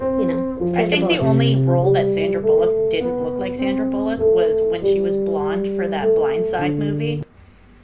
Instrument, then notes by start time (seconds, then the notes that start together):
tuba
0.00 C4
0.59 F3
1.20 C3
1.82 G3
2.42 A3
3.00 B3
3.58 C4
4.18 A3
4.82 G3
6.01 A3
6.58 D3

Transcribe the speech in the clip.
You know. I Sandra think the only role that Sandra Bullock didn't look like Sandra Bullock was when she was blonde for that Blind Side movie.